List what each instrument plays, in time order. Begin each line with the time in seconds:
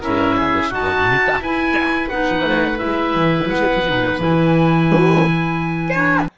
0.00 double bass C#4, clarinet E4, oboe A#4 E5
0.36 oboe G#4
0.69 double bass D#4, oboe F#4 A5, clarinet F#4
1.37 double bass E4, oboe B4 G#5
1.44 clarinet E4
2.09 double bass B3, clarinet D#4, oboe F#5
2.44 double bass A3
2.77 clarinet E4, oboe E5
2.84 double bass G#3
3.15 double bass E3
3.48 double bass B3, oboe F#5
3.87 clarinet D#4
4.19 double bass E3, clarinet E4, oboe G#5
5.93 clarinet D4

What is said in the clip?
제 양의 남자친구와 눈이 딱 딱! 순간에 동시에 터진 비명소리. 어! 야!